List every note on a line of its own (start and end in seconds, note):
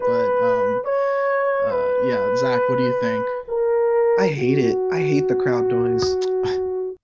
0.00 0.84 B4
0.84 1.70 C#5
1.70 3.44 B4
3.48 4.35 A#4
4.37 6.97 F#4